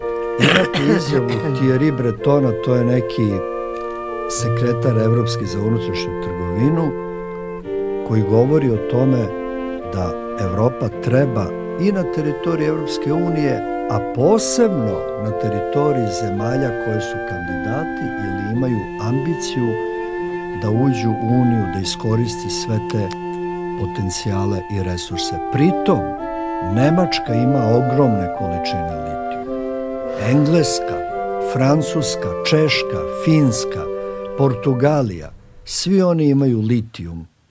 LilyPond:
<<
  \new Staff \with { instrumentName = "flute" } { \time 4/4 \tempo 4 = 55 d''4 dis''4 c''4 d''4~ | d''4 c''2 ais'4 | c''4 d''4 c''2 | f''4 e''4 f''4 g''4~ |
g''4 a''2 g''4 | a''2. g''4 | a''8 g''8 f''4 g''8 f''8 e''4 | f''4 e''8 d''2~ d''8 | }
  \new Staff \with { instrumentName = "horn" } { \time 4/4 ais'2 c''4. ais'16 a'16 | ais'4 a'2 g'4 | f'2. a'4~ | a'8 b'8 c''2 d''4 |
c''1~ | c''2.~ c''8 d''8 | e''4 d''2 c''4~ | c''8 b'8 c''2 b'4 | }
  \new Staff \with { instrumentName = "viola" } { \time 4/4 f'4 g'4 f'2~ | f'2. d'8 dis'8 | d'8 c'8 ais4 a4 f'4~ | f'4 g'4 f'2 |
e'4 f'2~ f'8 e'8 | f'2. g'4 | e'4 a'4 g'2 | f'8 g'8 a'4 g'2 | }
  \new Staff \with { instrumentName = "tuba" } { \time 4/4 ais4 g4 a4 ais4 | ais,4 f2 g4 | a4 ais4 f4 f'8 dis'8 | d'4 c'8 ais8 a4 ais4 |
c'4 f8 g8 a8 f8 c'4 | f2 f'4 e'8 d'8 | cis'4 d'8 c'8 b4 c'8 b8 | a8 g8 f4 g2 | }
>>